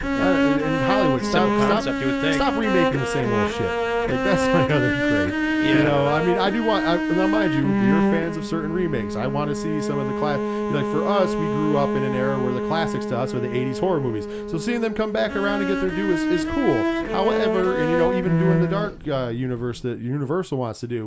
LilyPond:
\new Staff \with { instrumentName = "cello" } { \time 4/4 \tempo 4 = 102 cis'4 c'4 gis4 cis'4~ | cis'8 c'8 ais8 gis8 ais4 c'4 | d'4 dis'4 ais4 dis'4~ | dis'4 g4 gis2~ |
gis1~ | gis1~ | gis2 cis'4 dis'4 | e'4 a4 b4 e4 | }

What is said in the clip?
Yeah. I- and in Hollywood, stop, Simple concept, stop, you would think. stop remaking the same old shit. Like that's my other gripe. You know, I mean, I do want. I, now, mind you, we are fans of certain remakes. I want to see some of the class. You know, like for us, we grew up in an era where the classics to us are the '80s horror movies. So seeing them come back around and get their due is, is cool. However, and you know, even doing the dark uh, universe that Universal wants to do